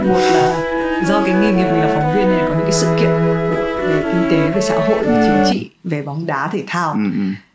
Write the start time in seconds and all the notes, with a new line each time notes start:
0.00 D#4 F#4 B4 F#5
0.51 E4 G#5
0.81 D#4
1.03 C#4 C#5
1.32 B3
1.52 A3 F#5
2.01 B3 D#4 B4
2.29 E5
2.52 E3 G#4
3.54 E4
3.78 D4 F#4
4.01 C#4 E4 A4
4.30 B4
4.51 A3 A4 C#5
5.04 D4 D5 F#5
5.30 C#5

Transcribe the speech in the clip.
một là do cái nghề nghiệp mình là phóng viên nên có những cái sự kiện của về kinh tế về xã hội về ừ. chính trị về bóng đá thể thao ừ, ừ.